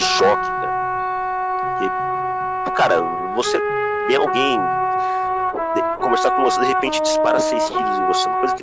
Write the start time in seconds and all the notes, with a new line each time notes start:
0.00 F#4
3.43 G#4
4.25 F#4
5.56 E4
6.00 F#4
6.84 D#4
7.73 F#4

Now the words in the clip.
choque, cara. Porque, cara, você vê alguém conversar com você, de repente dispara seis tiros em você, é uma coisa que